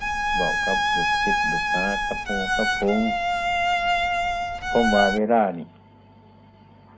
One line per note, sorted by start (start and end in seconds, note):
0.00 2.25 G#5
2.25 2.83 F#5
2.88 4.61 F5
4.61 5.18 F#5